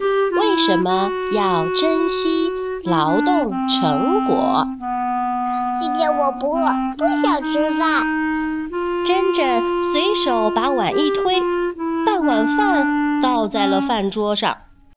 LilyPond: \new Staff \with { instrumentName = "clarinet" } { \time 4/4 \tempo 4 = 138 g'8. f'16 e'4 fis'2~ | fis'2~ fis'8 e'8 d'4 | c'2. b4~ | b2. c'4 |
d'4 dis'2. | f'1~ | f'4 g'4 f'4 e'4 | d'2. cis'4 | }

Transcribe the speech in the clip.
为什么要珍惜劳动成果？今天我不饿，不想吃饭。珍珍随手把碗一推，半碗饭倒在了饭桌上。